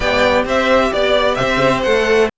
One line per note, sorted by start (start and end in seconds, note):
0.00 0.45 B3
0.00 1.85 G4
0.00 0.45 D5
0.00 0.45 G5
0.45 0.91 C4
0.45 0.92 C5
0.45 0.92 E5
0.92 1.39 B3
0.92 1.34 D5
0.92 1.37 D5
1.34 1.85 C4
1.34 2.29 C5
1.34 1.80 E5
1.82 2.30 A3
1.82 2.30 A4
1.82 2.29 F#5